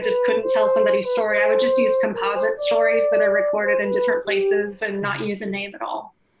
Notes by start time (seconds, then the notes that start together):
0.00 B4
0.42 C5
1.03 B4
1.28 C5
2.14 A#4
2.33 C5
2.57 D5
3.62 C5
3.82 B4
4.25 G4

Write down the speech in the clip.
just couldn't tell somebody's story, I would just use composite stories that are recorded in different places and not mm-hmm. use a name at all.